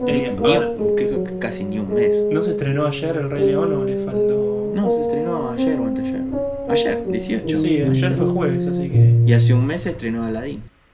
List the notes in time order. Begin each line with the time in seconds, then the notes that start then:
0.00 B3
0.40 A#3
0.78 G#3
1.13 F#3
1.89 G#3
2.60 C#3
3.37 G3
4.10 G#3
4.83 A#3
5.57 C4
6.32 C#4
6.68 A#3
7.05 F#3
7.44 D#3
7.81 C3
8.15 F3
8.92 A#2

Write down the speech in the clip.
Eh, ni- ahora, creo que casi ni un mes. ¿No se estrenó ayer el Rey León o le faltó.? No, se estrenó ayer o anteayer. Ayer, 18. Sí, ayer fue jueves, así que. Y hace un mes se estrenó Aladdin.